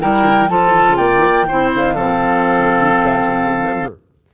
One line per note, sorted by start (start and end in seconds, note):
0.00 0.49 G3
0.00 0.48 E4
0.00 0.49 A#4
0.00 0.49 G5
0.48 0.97 F3
0.48 1.46 F4
0.48 0.97 A4
0.48 0.96 A5
0.96 1.46 A#3
0.96 1.46 D5
0.96 1.69 G5
1.47 1.95 C4
1.47 1.96 E4
1.47 1.95 C5
1.75 3.88 F5
1.95 3.88 F3
1.95 3.88 C4
1.95 3.88 A4